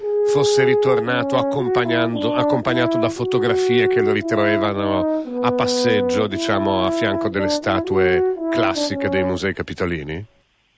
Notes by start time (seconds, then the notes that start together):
0.00 G#4
1.06 C#4
1.58 F#4
1.84 E4
2.12 D4
2.63 E4
3.16 F#4
4.20 E4
4.74 D#4
5.24 B3
6.28 E4
7.36 D4
7.63 E4
7.84 F#4
8.35 E4
8.75 D4
8.88 C#4